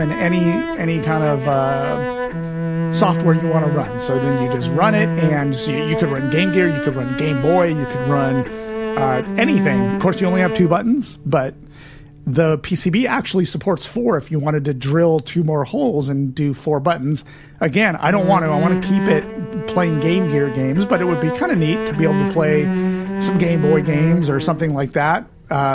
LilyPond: \new Staff \with { instrumentName = "cello" } { \time 4/4 \tempo 4 = 78 e'4 a4 b4 e4~ | e4 b4 e4 a4 | d'4 cis'4 b4 a4 | g4 a4 d2~ |
d1~ | d2.~ d8 e8 | fis8 g8 a2 b4 | a8 g8 fis4 g8 fis8 e8 dis8 | }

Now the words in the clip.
and any any kind of uh, software you want to run. So then you just run it, and so you, you could run Game Gear, you could run Game Boy, you could run uh, anything. Of course, you only have two buttons, but the PCB actually supports four if you wanted to drill two more holes and do four buttons. Again, I don't want to. I want to keep it playing Game Gear games, but it would be kind of neat to be able to play some Game Boy games or something like that. Uh,